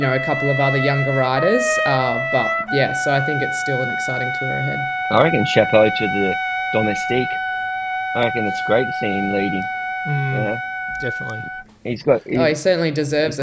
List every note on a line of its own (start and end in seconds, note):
0.00 1.32 E5
1.34 1.98 D#5
1.98 2.65 E5
2.66 11.66 F#5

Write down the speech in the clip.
know a couple of other younger riders. Uh, but yeah, so I think it's still an exciting tour ahead. I reckon chapeau to the domestique. I reckon it's great to see him leading. Mm. You know, Definitely. he's got he's, Oh, he certainly deserves it.